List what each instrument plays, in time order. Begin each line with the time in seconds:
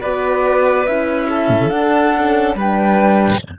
0.00 cello B3, horn F#4, violin B4, flute D5
0.86 cello C#4, horn E4, flute E5
1.29 violin A4
1.69 horn D4, cello D4, flute F#5
2.16 horn C#4
2.54 cello G3, horn D4, violin B4, flute G5